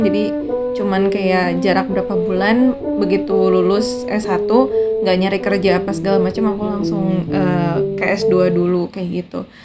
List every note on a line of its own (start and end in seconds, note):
0.00 0.45 D4
0.48 0.95 B3
0.95 1.42 G3
1.42 1.89 C4
1.90 2.11 B3
2.11 2.34 A3
2.35 2.58 B3
2.58 2.81 C#4
2.83 3.28 D4
3.28 3.75 A3
3.75 4.21 B3
4.23 4.69 G#3
4.69 5.16 A3
5.16 5.39 F#3
5.39 5.62 B3
5.64 5.87 G3
5.87 6.07 E3
6.07 6.31 A3
6.34 6.58 G3
6.61 6.79 F#3
6.79 7.25 E3
7.26 7.73 D3
7.73 8.18 G3
8.18 8.65 A3